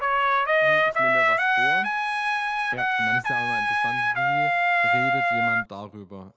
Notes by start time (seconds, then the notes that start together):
0.00 C#5
0.46 D#5
0.95 E5
1.37 F#5
1.84 G#5
2.77 F#5
3.23 G#5
4.15 F5